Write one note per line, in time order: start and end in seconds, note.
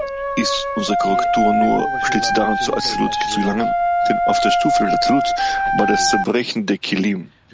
0.00 0.88 C#5
0.88 1.78 F5
1.78 2.67 G5
2.68 3.57 G#5
3.57 5.36 F5
5.36 6.24 G5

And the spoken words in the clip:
ist unsere Korrektur nur, steht daran, zu Azilut zu gelangen? Denn auf der Stufe der Azilut war das Zerbrechen der Kilim.